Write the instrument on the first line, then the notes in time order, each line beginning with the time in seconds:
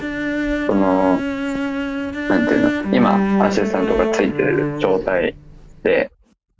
cello
0.00 D4
0.71 C#4
2.13 D4
2.84 G3
3.57 A3
4.29 D3